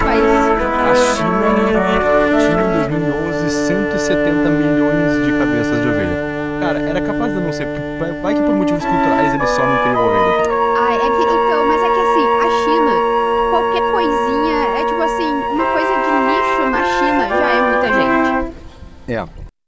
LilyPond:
<<
  \new Staff \with { instrumentName = "flute" } { \time 4/4 \tempo 4 = 104 a'4 b'4 cis''4 d''4 | e''4 fis''2.~ | fis''1~ | fis''2.~ fis''16 a''8.~ |
a''16 gis''4 b''8. ais''2~ | ais''1~ | ais''1~ | ais''4 a''4 g''2 | }
  \new Staff \with { instrumentName = "trumpet" } { \time 4/4 e'2. fis'4 | a'1~ | a'1~ | a'1~ |
a'16 d''4 dis''4 cis''4.~ cis''16~ | cis''1~ | cis''2. c''4~ | c''2 d''4 c''4 | }
  \new Staff \with { instrumentName = "cello" } { \time 4/4 cis'4 b4 a4. d'8~ | d'8 cis'8 d'2.~ | d'1~ | d'2.~ d'16 e'8.~ |
e'16 f'2.~ f'8.~ | f'1~ | f'2. g'4~ | g'4 f'2 e'4 | }
  \new Staff \with { instrumentName = "bassoon" } { \time 4/4 a4 gis4 a8 g8 fis8 d8 | a4 d2.~ | d1~ | d2~ d16 d'4 cis'8.~ |
cis'16 b4 ais2~ ais8.~ | ais1~ | ais2. e'4~ | e'4 f'4 b4 c'4 | }
>>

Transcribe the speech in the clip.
país? A China tinha em 2011 170 milhões de cabeças de ovelha. Cara, era capaz de não ser, porque vai- que por motivos culturais eles só não criam ovelha, tá ligado? Ah, é que. Então, mas é que assim, a China, qualquer coisinha, é tipo assim, uma coisa de nicho na China já é muita gente. É.